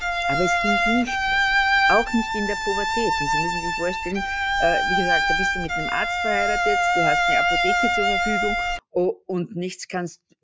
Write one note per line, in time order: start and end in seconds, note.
0.00 1.03 F5
1.06 2.05 G5
2.05 4.12 A5
4.14 5.68 G5
5.68 8.78 F5